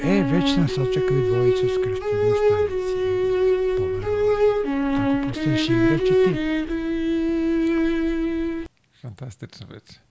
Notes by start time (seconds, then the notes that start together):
0.00 C#4
0.67 F#4
2.01 G#4
2.68 F#4
4.02 G#4
4.64 C#4
5.35 D#4
5.67 E4
5.98 F#4
6.32 D#4
6.68 E4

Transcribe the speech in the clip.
E, već nas sačekaju dvojica s krstom na stanici. Poverovali. Tako postaješ igrač i tim. Fantastično već.